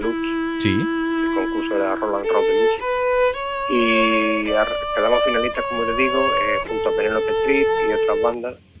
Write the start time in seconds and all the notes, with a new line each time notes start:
0.01 E4
2.23 A4
2.80 B4
3.33 C#5
4.46 D5
5.54 C#5
6.67 A4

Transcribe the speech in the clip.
Luz, Sí. el concurso era Roland Roll de Luz, y quedamos finalistas, como te digo, eh, junto a Penélope Trip y otras bandas,